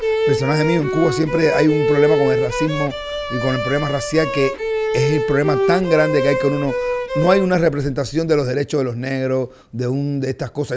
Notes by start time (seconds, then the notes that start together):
0.00 A4
0.40 A#4
0.82 F#4
1.27 B4
1.67 A4
2.49 B4
2.68 C#5
2.90 D5
4.13 C#5
4.58 A4
5.42 G4
5.83 C5
6.66 B4
7.08 C5